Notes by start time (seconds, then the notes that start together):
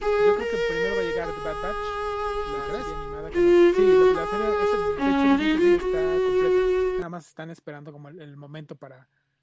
0.01 G#4
0.40 A#4
1.22 G#4
3.34 F4
3.73 F#4
4.14 G#4
4.98 C#4
5.38 D#4
5.58 F4
5.79 F#4